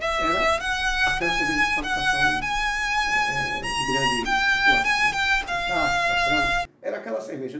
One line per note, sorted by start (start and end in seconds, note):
0.00 0.60 E5
0.60 1.20 F#5
1.20 1.81 G#5
1.83 2.41 F#5
2.41 3.62 G#5
3.63 4.23 A#5
4.25 4.84 G5
4.84 5.12 G#5
5.12 5.42 G5
5.47 6.65 F5